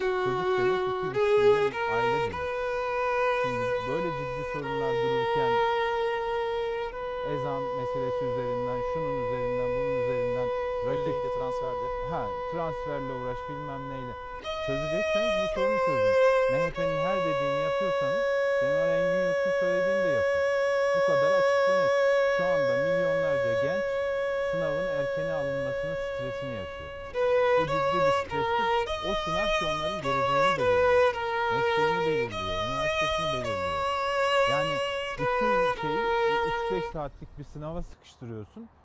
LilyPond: \new Staff \with { instrumentName = "violin" } { \time 4/4 \tempo 4 = 52 fis'4 gis'8 ais'8 b'2 | ais'2 b'2~ | b'1~ | b'8 dis''4 c''4 cis''4.~ |
cis''1~ | cis''2.~ cis''8 b'8 | cis''8 ais'8 dis''4 cis''8 b'8 ais'4 | dis''4 cis''4. b'8 ais'4 | }